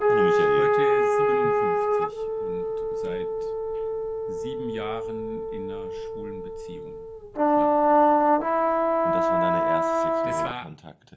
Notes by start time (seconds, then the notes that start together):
0.00 G#4
2.09 A4
7.35 D4
8.40 E4